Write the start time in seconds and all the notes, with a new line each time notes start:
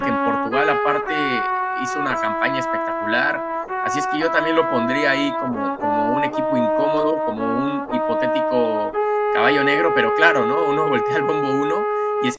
0.00 C#4
0.51 G#4
1.05 F#4
2.10 E4
3.68 F#4
4.20 E4
5.52 C#4
5.80 D4
6.31 D#4
7.36 C#4
7.90 D#4
8.93 G#4